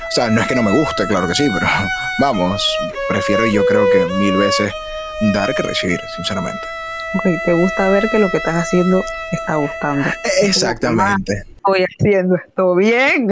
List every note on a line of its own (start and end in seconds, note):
0.00 1.15 E5
1.15 2.33 F#5
2.33 2.91 D#5
2.94 3.52 C#5
3.52 4.08 B4
4.08 4.67 C#5
4.69 5.87 D#5
5.88 10.59 E5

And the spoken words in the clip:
O sea, no es que no me guste, claro que sí, pero vamos, prefiero yo creo que mil veces dar que recibir, sinceramente. Ok, te gusta ver que lo que estás haciendo está gustando. E, exactamente. Estoy haciendo esto bien.